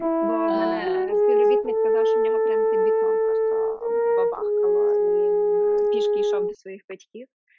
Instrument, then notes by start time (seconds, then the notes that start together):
horn
0.00 E4
0.82 F#4
1.08 G#4
1.65 A4
3.81 A#4
4.38 G#4